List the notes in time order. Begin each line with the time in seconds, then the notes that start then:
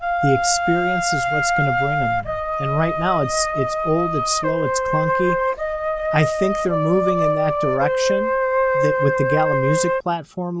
0.00 F5
2.24 D#5
4.43 C5
5.57 D#5
6.69 D5
7.80 C5